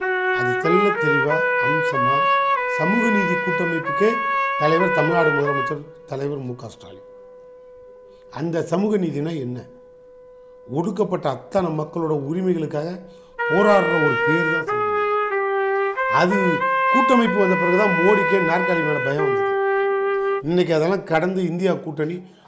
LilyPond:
\new Staff \with { instrumentName = "trumpet" } { \time 4/4 \tempo 4 = 94 fis'4 gis'8 ais'8 b'4 cis''4 | b'2 cis''4. b'8 | ais'8 cis''8 b'2.~ | b'1~ |
b'1~ | b'4 ais'2 gis'4 | g'4 c''8 b'8 c''4 b'4~ | b'2 g'2 | }